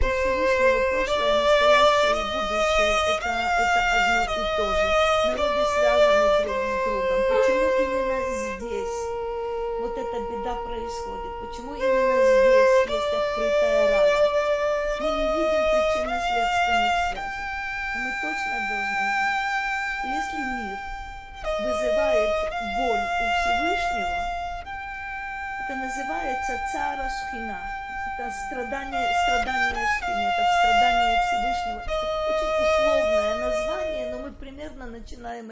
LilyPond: \new Staff \with { instrumentName = "violin" } { \time 4/4 \tempo 4 = 56 c''4 d''4 dis''4 f''4 | dis''4 d''4 c''2 | ais'2. c''4 | d''2 dis''4 f''4 |
g''1 | dis''4 f''2 g''4~ | g''2. f''8 g''16 gis''16 | f''4.~ f''16 dis''2~ dis''16 | }